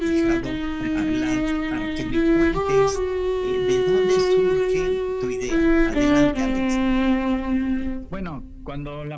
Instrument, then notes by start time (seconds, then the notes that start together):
viola
0.00 E4
0.44 D#4
2.13 E4
2.54 G4
2.95 F#4
5.50 E4
5.93 D4
6.33 C4